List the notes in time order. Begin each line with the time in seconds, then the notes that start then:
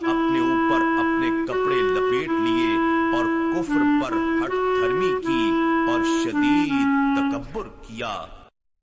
0.00 E4
1.49 F#4
2.25 E4
3.66 D4
4.08 E4
4.47 F#4
5.22 E4
6.31 D4
6.66 C#4